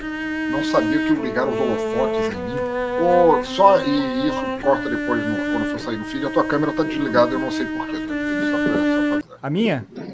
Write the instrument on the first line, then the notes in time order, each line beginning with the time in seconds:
cello
0.00 D#4
1.16 A3
2.32 B3
3.44 C4
4.62 D4
5.80 D#4
8.08 D4